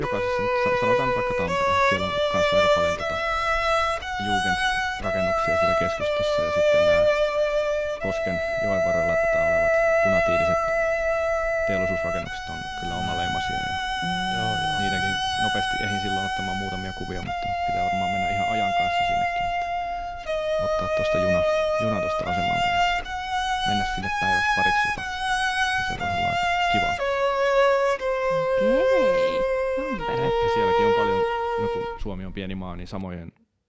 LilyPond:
\new Staff \with { instrumentName = "violin" } { \time 4/4 \tempo 4 = 60 b'4. cis''8 d''4 e''4 | fis''4 e''4 d''2 | e''1~ | e''16 fis''2.~ fis''8.~ |
fis''4~ fis''16 f''2~ f''8.~ | f''16 dis''2 f''8. fis''4 | gis''4 fis''4 f''4 cis''4 | c''2 ais'2 | }